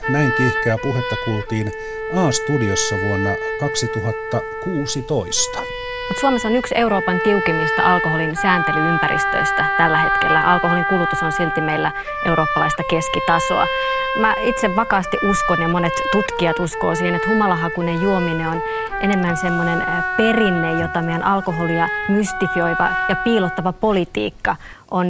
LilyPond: \new Staff \with { instrumentName = "oboe" } { \time 4/4 \tempo 4 = 81 a'4 b'4 a'2~ | a'2.~ a'16 b'8.~ | b'4~ b'16 a'2 g'8.~ | g'1~ |
g'16 d''4 c''2~ c''8.~ | c''16 d''4 c''8. ais'8 a'4. | b'4 a'8 g'8 fis'2~ | fis'4 gis'4 fis'2 | }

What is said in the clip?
Näin kiihkeää puhetta kuultiin A-studiossa vuonna 2016. Mutta Suomessa on yksi Euroopan tiukimmista alkoholin sääntelyympäristöistä tällä hetkellä. Alkoholin kulutus on silti meillä eurooppalaista keskitasoa. Mä itse vakaasti uskon ja monet tutkijat uskoo siihen, että humalahakunen juominen on enemmän semmoinen perinne, jota meidän alkoholia mystifioiva ja piilottava politiikka on